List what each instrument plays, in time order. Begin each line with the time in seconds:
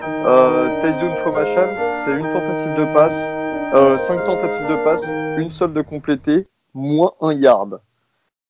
0.00 tuba D#3, trombone D#4, horn A#4, trumpet G5
0.45 tuba D#4
0.68 tuba D4
0.90 tuba C4, horn C5
1.10 tuba A#3
1.32 tuba G#3, trumpet F5
1.75 tuba A#3, trombone D4, horn A#4
2.18 tuba D#3, trombone D#4, trumpet G5
3.07 tuba D#4
3.52 tuba D4
3.71 tuba C4, horn C5
3.95 tuba A#3
4.16 tuba G#3, trumpet F5
4.58 tuba A#3, trombone D4, horn A#4
5.01 tuba D#3, trombone A#3, trumpet G5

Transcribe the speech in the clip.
Euh, Tyson Fomachan, c'est une tentative de passe, euh, cinq tentatives de passe, une seule de compléter, moins un yard.